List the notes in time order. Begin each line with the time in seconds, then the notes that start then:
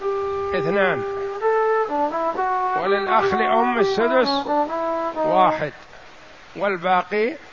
0.00 G4
1.40 A4
1.88 D4
2.10 E4
2.36 F#4
2.85 G4
3.08 F#4
3.19 G4
3.30 F#4
3.76 G4
3.99 E4
4.21 C#4
4.47 D4
4.67 E4
5.14 D#4